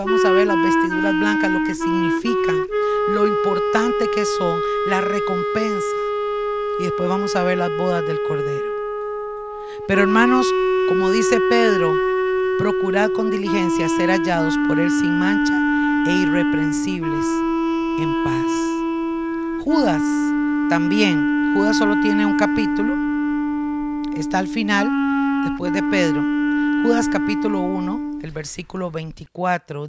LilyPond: \new Staff \with { instrumentName = "clarinet" } { \time 4/4 \tempo 4 = 68 fis'8 e'8 dis'4 e'8 fis'8 gis'4~ | gis'1~ | gis'2.~ gis'16 fis'8.~ | fis'2.~ fis'16 e'8.~ |
e'16 d'2. e'8.~ | e'2~ e'16 d'4.~ d'16~ | d'1 | cis'4 d'2. | }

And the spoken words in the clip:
vamos a ver las vestiduras blancas, lo que significan, lo importante que son, la recompensa. Y después vamos a ver las bodas del Cordero. Pero hermanos, como dice Pedro, procurad con diligencia ser hallados por él sin mancha e irreprensibles en paz. Judas también, Judas solo tiene un capítulo, está al final, después de Pedro. Judas capítulo 1, el versículo 24